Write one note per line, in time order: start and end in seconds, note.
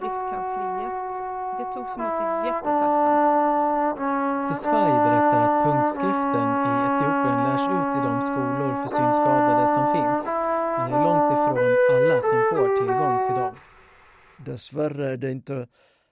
0.00 1.98 F#4
1.98 2.63 E4
2.63 3.95 D4
3.96 4.62 C#4
4.62 5.94 D4
5.94 8.91 C#4
8.92 10.23 D4
10.25 10.90 E4
10.90 11.55 D4
11.55 12.21 B4
12.22 12.55 A4
12.55 12.87 G4
12.87 13.53 F#4